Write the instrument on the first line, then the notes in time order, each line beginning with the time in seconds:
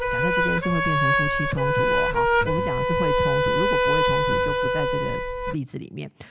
oboe
0.00 B4
0.61 C#5
1.56 B4
2.14 A#4
2.44 B4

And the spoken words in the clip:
假设这件事会变成夫妻冲突哦，哈，我们讲的是会冲突。如果不会冲突，就不在这个例子里面。